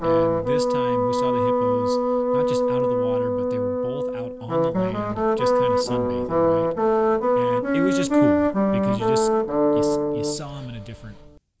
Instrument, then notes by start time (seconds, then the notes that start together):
bassoon
0.00 E3
0.42 B3
4.48 E3
4.73 F#3
4.92 G#3
5.14 A3
5.37 B3
5.86 B2
6.27 E3
6.75 A3
7.20 B3
7.61 C#4
8.09 D4
8.53 G3
8.98 A3
9.47 D3